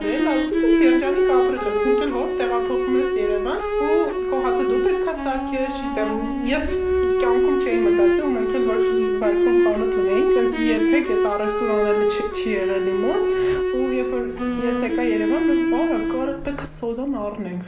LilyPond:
\new Staff \with { instrumentName = "viola" } { \time 4/4 \tempo 4 = 117 dis'4 e'4 fis'4 gis'4 | fis'2. gis'4 | fis'2 cis'2~ | cis'4 fis'2 f'4 |
fis'2 f'4 fis'4~ | fis'8 dis'8 e'8 fis'8 gis'2 | fis'1 | b4 e'2. | }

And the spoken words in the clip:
բերել, ու դու տենց երջանիկ ապրել ես։ Մեկ էլ հոբ տեղափոխվում ես Երևան ու քո հացը դու պետքա սարքես, չգիտեմ, ես կյանքում չէի մտածել ու մենք էլ որ վայքում խանութ ունեինք, այնց երբեք այդ առևտուր անելը չի եղել իմ մոտ ու երբ որ ես եկա Երևան, որ արա կարա պետքա սոդան առնենք,